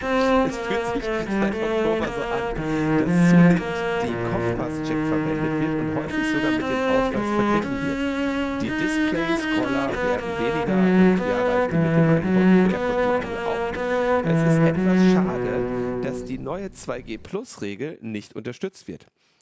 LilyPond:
\new Staff \with { instrumentName = "cello" } { \time 4/4 \tempo 4 = 118 c'4 ais4 a8 g8 a4 | ais4 dis4 f4 ais4 | ais,4 dis2. | dis'4 c'4 gis4 cis'4~ |
cis'4 dis'4 e'8 dis'8 cis'8 b8 | ais4 fis4 b4 e4 | fis4 b4 ais4 b4 | e4 fis4 b,2 | }